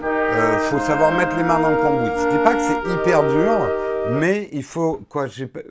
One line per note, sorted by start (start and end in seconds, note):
0.00 0.71 D#3
0.00 2.12 D#4
0.00 0.71 G4
0.00 0.70 D#5
0.70 1.41 G#3
0.70 1.44 C5
0.70 2.82 F5
1.43 2.82 A#3
1.43 4.21 A#4
2.12 2.81 D4
2.81 4.21 D#3
2.81 4.21 G4
2.81 4.21 D#5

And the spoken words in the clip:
euh, faut savoir mettre les mains dans le cambouis. Je dis pas que c'est hyper dur, mais il faut quoi J'ai